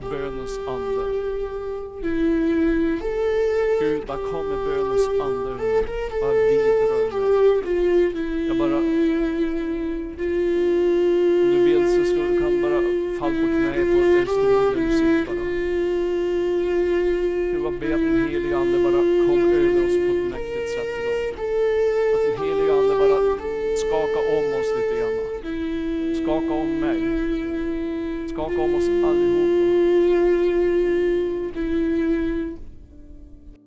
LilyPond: \new Staff \with { instrumentName = "viola" } { \time 4/4 \tempo 4 = 59 g'2 e'4 a'4 | g'4. a'16 ais'16 a'4 g'8 f'8 | e'2 f'2~ | f'4 e'8 f'8 g'8 e'8 f'4~ |
f'4. e'8 f'2 | ais'4 a'4 g'4 a'4~ | a'4 e'2. | f'2. e'4 | }